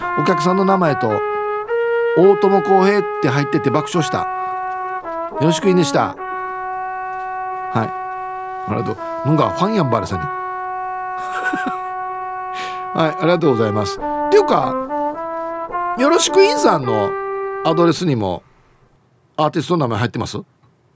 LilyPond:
\new Staff \with { instrumentName = "trombone" } { \time 4/4 \tempo 4 = 107 f'4. fis'8 gis'4 ais'4 | gis'2. fis'4~ | fis'4 e'8 dis'8 cis'4 fis'4~ | fis'1 |
e'2 fis'2~ | fis'1 | g'4 d'4 c'8 d'8 e'4 | f'8 e'8 d'4 g'2 | }